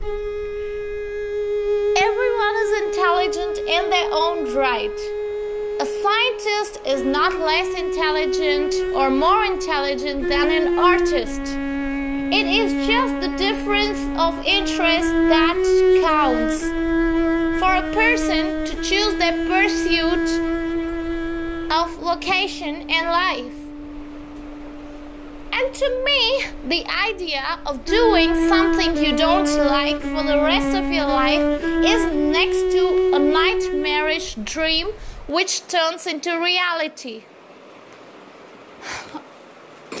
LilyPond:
\new Staff \with { instrumentName = "viola" } { \time 4/4 \tempo 4 = 56 gis'1~ | gis'2~ gis'8 fis'4.~ | fis'4. f'4 cis'4.~ | cis'4. dis'8 e'8 fis'8 dis'8 e'8~ |
e'8 dis'4 e'2~ e'8~ | e'8 d'2.~ d'8~ | d'2 e'4 d'4 | cis'4 d'8 e'8 fis'2 | }